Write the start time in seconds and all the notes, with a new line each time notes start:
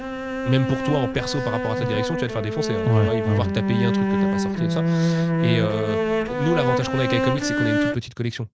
0.00 C4
1.17 B3
2.27 A3
3.41 G3
4.56 E3
5.70 A3
6.26 B3
6.82 C4
7.38 D4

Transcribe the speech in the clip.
Même pour toi en perso par rapport à ta direction, tu vas te faire défoncer. hein, tu Ouais, vois, ils vont ouais, voir que tu as payé un truc que tu pas sorti et tout ça. Et euh, nous, l'avantage qu'on a avec iComics, c'est qu'on a une toute petite collection.